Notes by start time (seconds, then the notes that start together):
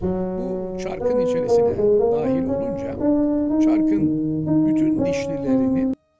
0.01 F#3
1.00 B3
1.47 A#3
1.76 G#3
1.99 A#3
2.23 C4
2.47 C#4
3.00 D4
3.49 D#4
3.98 D#3
4.46 D#4
4.98 C#4
5.46 C4